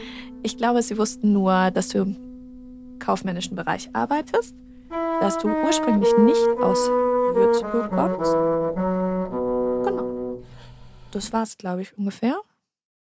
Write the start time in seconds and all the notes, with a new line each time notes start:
0.00 B3
4.89 E4
5.44 D#4
6.00 A#3
6.55 B3
7.33 A#3
7.61 G#3
7.90 F#3
8.17 E3
8.75 F#3
9.28 B2